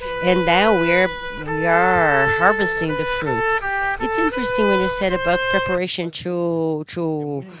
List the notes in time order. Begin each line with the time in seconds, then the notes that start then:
0.00 B4
1.46 A4
2.88 B4
3.25 A4
3.61 G4
3.99 A4
4.31 B4
5.08 C5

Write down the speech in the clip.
and now we're, we are harvesting the fruits. It's interesting when you said about preparation to to